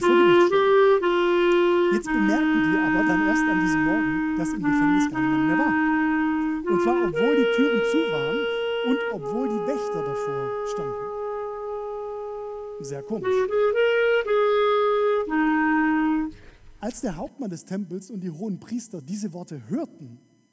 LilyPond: \new Staff \with { instrumentName = "clarinet" } { \time 4/4 \tempo 4 = 118 f'4 g'4 f'2 | dis'1~ | dis'4 d'4 dis'2~ | dis'4 f'4 ais'2~ |
ais'2 gis'2~ | gis'1~ | gis'2 fis'8 gis'8 ais'4 | gis'2 dis'2 | }